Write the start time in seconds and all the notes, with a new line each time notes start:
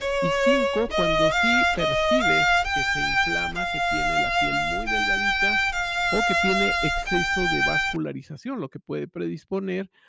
0.00 C#5
0.90 D#5
1.31 F5
1.78 D#5
2.20 F5
2.64 G5
3.55 F5
4.85 G5
5.72 F5
7.06 G5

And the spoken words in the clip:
Y cinco, cuando sí percibes que se inflama, que tiene la piel muy delgadita o que tiene exceso de vascularización, lo que puede predisponer